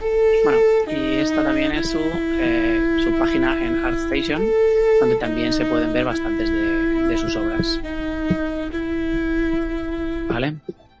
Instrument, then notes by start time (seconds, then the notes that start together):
viola
0.00 A4
0.86 D#4
1.74 E4
4.36 A4
5.21 D#4
6.09 E4
7.83 D#4
8.72 E4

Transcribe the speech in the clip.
Bueno, y esta también es su, eh, su página en ArtStation, donde también se pueden ver bastantes de, de sus obras. ¿Vale?